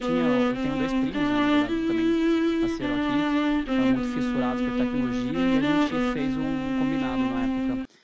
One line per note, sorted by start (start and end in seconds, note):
0.00 0.54 B3
0.54 1.10 C4
1.14 1.68 D4
1.68 2.80 E4
2.80 3.64 D4
3.67 3.94 C4
3.94 5.34 B3
5.34 5.60 C4
5.60 5.88 D4
5.90 6.16 B3
6.16 7.84 C4